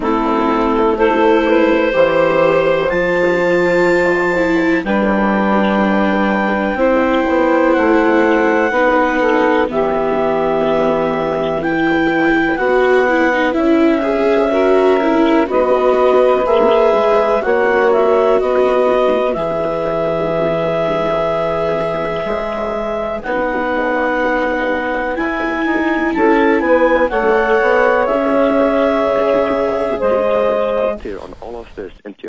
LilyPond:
<<
  \new Staff \with { instrumentName = "clarinet" } { \time 4/4 \tempo 4 = 62 a'4 c''2 a''4~ | a''4 g''2. | fis''2 e''2 | g''4 fis''4 e''2 |
dis''4 e''4 fis''8 e''8 dis''4 | e''1 | fis''2 gis''4 a''8 gis''8 | fis''4 e''2 dis''4 | }
  \new Staff \with { instrumentName = "saxophone" } { \time 4/4 e'4 a'8 b'8 c''2~ | c''4 b'2 c''4~ | c''4 b'8 a'8 g'2 | b'2. ais'4 |
b'2 cis''4 b'4~ | b'1~ | b'2. a'8 b'8 | cis''2. c''4 | }
  \new Staff \with { instrumentName = "viola" } { \time 4/4 c'4 e'4 g'4 f'4~ | f'8 e'8 d'2 e'4~ | e'4 dis'4 b2 | e'4 fis'8 e'16 dis'16 e'8 gis'8 fis'8 e'8 |
fis'4 gis'4 fis'2 | gis'1 | dis'2 e'2 | a'4 gis'2. | }
  \new Staff \with { instrumentName = "bassoon" } { \time 4/4 a2 e4 f4~ | f4 g2 c'8 b8 | a4 b4 e2~ | e4 b4 cis'2 |
b4 ais8 gis8 ais4 b4 | e2. gis4 | b2 e'8 dis'8 cis'8 b8 | a8 b8 cis'4 cis4 gis4 | }
>>